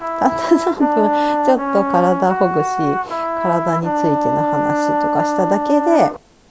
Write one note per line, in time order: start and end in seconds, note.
0.00 0.77 E4
0.79 1.56 D4
1.56 2.29 C#4
2.29 3.06 F#4
3.09 3.83 E4
3.83 6.14 D4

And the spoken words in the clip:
たった3分 ちょっと体ほぐし体についての話とかしただけで